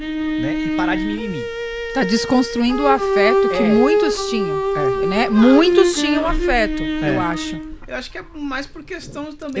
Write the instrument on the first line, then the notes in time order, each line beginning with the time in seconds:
viola
0.00 D#4
1.17 A#4
2.69 G#4
2.98 G4
3.54 G#4
4.16 G4
5.36 G#4
5.64 F4
5.95 D4
6.26 D#4
6.39 F4
6.54 D#4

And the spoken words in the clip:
né? E parar de mimimi. Tá desconstruindo o afeto que É. muitos tinham. É. Né? Muitos tinham afeto, É. eu acho. Eu acho que é mais por questão também.